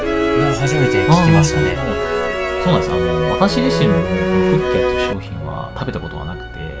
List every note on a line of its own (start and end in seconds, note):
0.00 0.58 C#4
0.00 0.58 E4
0.00 0.57 G#4
0.00 0.58 E5
0.58 1.16 D#4
0.58 1.15 F#4
0.58 1.74 B4
0.58 1.15 F#5
1.15 1.44 E4
1.15 1.46 E4
1.15 1.44 G#5
1.44 1.73 D#4
1.44 1.75 F#4
1.44 1.73 F#5
1.73 2.02 C#4
1.73 2.33 G#4
1.73 2.88 C#5
1.73 2.88 E5
2.02 2.30 B3
2.32 2.86 A#3
2.32 3.46 F#4
2.86 3.43 B3
2.86 4.03 B4
2.86 3.45 D#5
3.46 4.04 E3
3.46 4.01 G#4
3.46 4.60 C#5
4.01 4.59 F#3
4.01 5.13 F#4
4.01 4.58 A#4
4.58 5.13 B3
4.58 5.13 B4
4.58 5.13 D#5